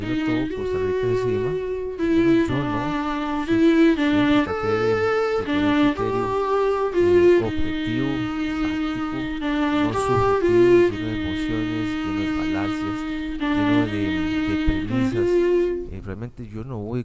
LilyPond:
\new Staff \with { instrumentName = "viola" } { \time 4/4 \tempo 4 = 121 dis'4 fis'2. | e'4 d'2 e'4 | d'4 a'2 d'4 | g'2 f'4 dis'4~ |
dis'2. d'4 | g'4 f'4 dis'2~ | dis'2. d'4 | dis'2 c'8 f'4. | }